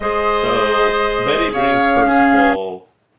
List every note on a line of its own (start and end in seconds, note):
0.00 1.53 G#3
0.00 2.05 G#4
0.00 1.52 C5
0.00 1.51 D#5
1.52 2.56 C#4
1.52 2.03 C#5
1.52 2.56 F5
2.05 2.56 C#4
2.05 2.56 G#4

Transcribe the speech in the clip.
So Betty brings Percival